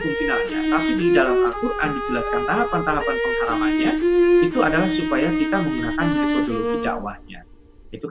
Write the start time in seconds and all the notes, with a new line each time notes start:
0.00 A#4
0.49 D#4
1.00 F4
1.25 F#4
1.52 G#4
3.00 A#4
3.49 D#4
4.01 F4
4.51 D#4
5.98 D4
6.49 A#3